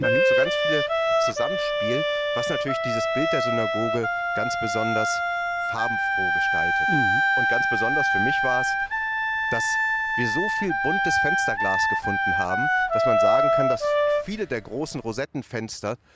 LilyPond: \new Staff \with { instrumentName = "clarinet" } { \time 4/4 \tempo 4 = 135 c''4 d''4 e''4 d''4~ | d''2 e''2~ | e''4 f''2.~ | f''4 g''2.~ |
g''1 | a''1 | g''2 a''4 g''4 | fis''4 e''2 d''4 | }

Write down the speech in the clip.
mhm. da gibt es so ganz viele Zusammenspiel, was natürlich dieses Bild der Synagoge ganz besonders farbenfroh gestaltet. Mhm. Und ganz besonders für mich war es, dass wir so viel buntes Fensterglas gefunden haben, dass man sagen kann, dass viele der großen Rosettenfenster